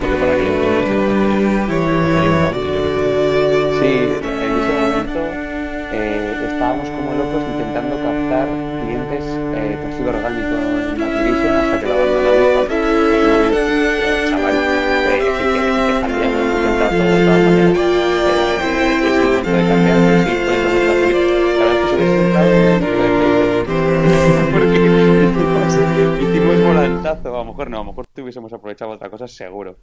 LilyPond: <<
  \new Staff \with { instrumentName = "violin" } { \time 4/4 \tempo 4 = 71 b'2 cis''4 d''4~ | d''4 e''4 fis''2~ | fis''1~ | fis''4 e''4 d''4 e''4 |
fis''4 g''4 e''4 f''4~ | f''4 g''2 f''4~ | f''4 d''4 c''4 ais'4 | c''4 a'4 g'4 a'4 | }
  \new Staff \with { instrumentName = "violin" } { \time 4/4 fis'4 g'2 a'4~ | a'1~ | a'1~ | a'2 b'4 a'4~ |
a'4 g'2 f'4 | a'4 d''4 c''8 g'8 a'4 | c''4. ais'4 a'8 f'4 | g'4 f'4 g'4. f'8 | }
  \new Staff \with { instrumentName = "viola" } { \time 4/4 d'2 e'4 fis'4~ | fis'4 cis'4 d'2~ | d'1~ | d'4 e'4 fis'4 e'4 |
d'2 c'2 | f'2 e'4 c'4 | f'2~ f'8 dis'8 d'4 | c'1 | }
  \new Staff \with { instrumentName = "cello" } { \time 4/4 b8 a8 g4 e4 d4~ | d4 a4 d'2 | d1 | d'4 cis'4 b4 cis'4 |
d'4 b4 c'4 a4 | f4 ais4 c'4 f4 | a4 ais4 f4 ais,4 | e4 f4 e4 f4 | }
>>